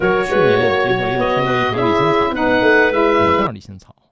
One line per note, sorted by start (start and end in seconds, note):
0.00 0.29 F#3
0.00 1.74 F#4
0.00 0.27 A#4
0.00 1.18 C#5
0.29 0.58 G#3
0.29 0.59 B4
0.59 0.87 A#3
0.59 1.44 C#5
0.87 1.16 F#3
1.16 1.74 B3
1.16 1.76 D#5
1.44 1.71 B4
1.71 2.31 C#4
1.71 2.34 E4
1.71 2.30 G#4
1.71 2.34 E5
2.31 2.60 B3
2.31 2.92 D#4
2.31 3.47 B4
2.31 2.92 F#5
2.61 2.90 A3
2.90 3.47 G#3
2.90 3.47 E4
2.90 3.47 E5